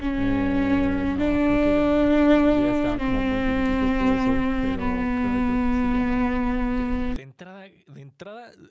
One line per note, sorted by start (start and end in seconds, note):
0.00 1.18 C#4
1.18 2.98 D4
2.98 4.78 C4
4.78 7.16 B3